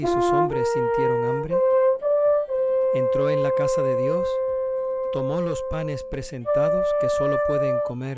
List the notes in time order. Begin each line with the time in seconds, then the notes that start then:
0.02 F4
0.49 A#4
1.49 C5
2.01 D5
2.48 C5
6.44 D5